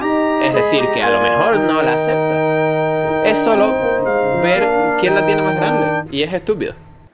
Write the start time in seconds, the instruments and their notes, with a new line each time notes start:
0.00 tuba D#4, trombone G4, horn D#5, trumpet A#5
0.52 tuba G#3, trombone G#4, trumpet B5
0.78 trombone G4, trumpet A#5
1.00 tuba A#3, trombone F4, horn D5, trumpet G#5
1.51 tuba D#3, trombone D#4, horn A#4, trumpet G5
3.06 tuba D#4
3.29 tuba D4
3.51 tuba C4, horn C5
3.81 tuba A#3
4.05 tuba G#3, trumpet F5
4.32 tuba F3
4.53 tuba A#3, trombone D4, horn A#4
5.03 tuba D#3, trombone D#4, trumpet G5
5.55 trombone D4